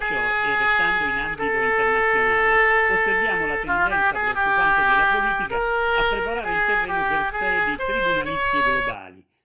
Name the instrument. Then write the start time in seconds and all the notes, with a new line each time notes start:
oboe
0.00 G#4
1.38 A4
3.66 F4
3.90 G4
4.14 G#4
4.34 G4
5.50 A#4
6.43 G#4
6.88 G4
7.32 G#4
7.79 C5
8.24 C#5